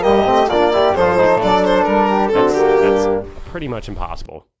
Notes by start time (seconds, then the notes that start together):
0.00 G3 A#3 G4 D#5
0.24 A3 C4
0.48 A#3 D4 F4 D5
0.72 E4 G4
0.94 F3 F4 A4 C5
1.17 D#4
1.40 F#3 D4 D5
1.65 C5
1.83 G3 A#4
2.08 G4
2.27 D3 C4 A4
2.35 F#4
2.53 A#3 G4
2.79 G2 D4